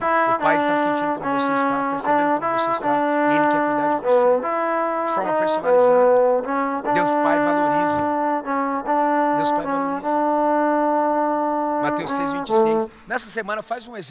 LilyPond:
\new Staff \with { instrumentName = "trombone" } { \time 4/4 \tempo 4 = 149 e'4 d'2 cis'4~ | cis'4 d'4 e'4 d'4~ | d'2 b4 e'4~ | e'4 dis'4 b2 |
cis'4 d'2.~ | d'4 cis'4 d'2 | cis'4 d'2.~ | d'2 cis'4 a4 | }